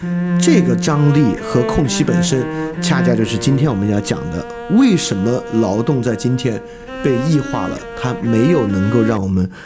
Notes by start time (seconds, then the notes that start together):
0.01 F3
0.91 A#3
1.39 A3
1.85 G3
2.05 F3
2.28 D#3
2.76 F3
3.19 A#2
3.69 A#3
6.87 C4
7.31 C#4
7.78 A#3
8.25 C4
8.69 C#4